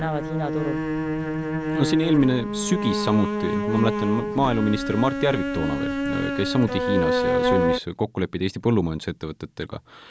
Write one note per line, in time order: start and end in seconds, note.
0.00 2.20 D#3
2.20 4.42 G#3
4.47 6.67 C#4
6.67 7.78 B3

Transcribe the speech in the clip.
näevad Hiina turul no siin eelmine sügis samuti, ma mäletan, maaeluminister Mart Järvik toona veel käis samuti Hiinas ja sõlmis kokkuleppeid Eesti põllumajandusettevõtetega,